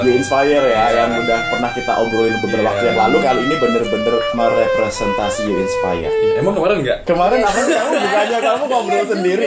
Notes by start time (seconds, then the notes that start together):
0.00 G5
0.56 E5
1.10 F5
1.64 G5
2.75 F5
3.26 E5
3.84 D5
4.37 C5
4.95 B4
5.21 C5
5.34 D5
5.49 B4
6.02 A4